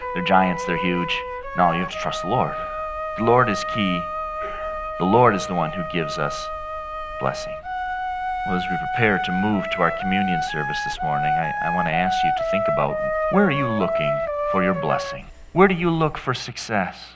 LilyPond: \new Staff \with { instrumentName = "flute" } { \time 4/4 \tempo 4 = 126 b'2. cis''4 | dis''1~ | dis''1~ | dis''1 |
fis''1 | e''4 fis''4 gis''4 fis''4 | gis''4 fis''4 e''4 dis''4 | cis''4 e''4 d''4 cis''4 | }